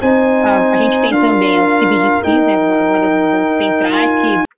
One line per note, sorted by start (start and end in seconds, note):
0.00 1.08 C4
0.00 1.12 D#4
0.00 1.11 C5
0.00 1.11 G#5
1.08 2.19 D4
1.08 2.23 F4
1.08 4.45 A#4
1.08 2.22 F5
2.23 4.45 D#4
2.23 3.90 D#4
2.23 3.90 G5
3.90 4.45 F4
3.90 4.45 G#5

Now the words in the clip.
Uh, a gente tem também os CBDCs, né, as, as moedas dos bancos centrais, que